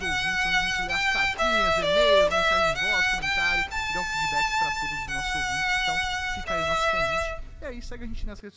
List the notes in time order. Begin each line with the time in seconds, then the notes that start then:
0.00 F#5
0.88 G5
1.38 E5
1.82 D5
2.30 E5
2.75 F#5
3.21 G5
3.70 A5
5.07 F#5
6.46 E5